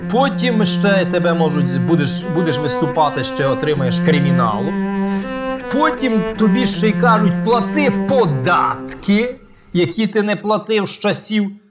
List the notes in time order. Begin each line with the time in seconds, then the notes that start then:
0.00 F3
2.21 B3
2.95 C4
3.75 F3
4.49 G3
5.22 C4
5.60 B3
5.97 A3
6.35 G3
6.74 F3
7.49 G3
8.22 C3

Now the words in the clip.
Потім ще тебе можуть будеш, будеш виступати, ще отримаєш криміналу. Потім тобі ще й кажуть, плати податки, які ти не платив з часів